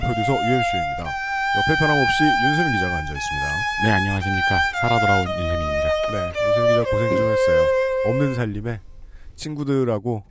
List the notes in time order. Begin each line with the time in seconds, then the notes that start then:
0.00 F5
1.04 G5
3.14 G#5
4.21 G5
4.73 F5
5.25 D#5
6.34 D5
6.84 C5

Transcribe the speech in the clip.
프로듀서 UMC입니다. 옆에 변함없이 윤세민 기자가 앉아 있습니다. 네, 안녕하십니까. 살아 돌아온 윤세민입니다. 네, 윤세민 기자 고생 좀 했어요. 없는 살림에 친구들하고